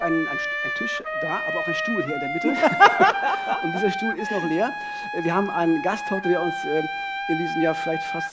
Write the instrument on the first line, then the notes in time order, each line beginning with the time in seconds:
trumpet
0.00 D5
1.04 D#5
2.06 F5
3.12 G5
4.17 G#5
6.22 G5